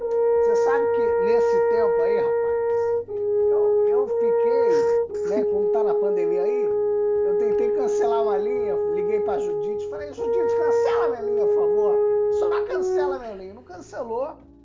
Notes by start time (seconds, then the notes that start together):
0.00 A#4
3.07 G#4
4.06 A#4
5.09 G#4
10.17 A#4
11.18 G#4
12.68 F#4